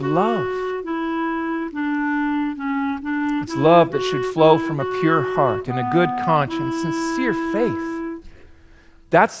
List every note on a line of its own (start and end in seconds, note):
0.00 0.83 F#4
0.83 1.70 E4
1.72 2.55 D4
2.55 2.99 C#4
3.02 3.45 D4
3.46 3.89 E4
3.89 4.32 F#4
4.34 4.76 E4
4.76 5.63 F#4
5.65 6.47 B3
6.47 8.21 E4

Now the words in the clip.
love. It's love that should flow from a pure heart and a good conscience, sincere faith. That's